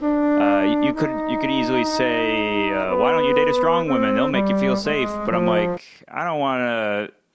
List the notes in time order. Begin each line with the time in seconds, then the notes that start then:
0.00 D4
0.94 D#4
2.88 B3
3.86 C4
4.32 G3
4.84 G#3
5.29 F3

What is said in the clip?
Uh, you could you could easily say, uh, "Why don't you date a strong woman? They'll make you feel safe." But I'm like, I don't want to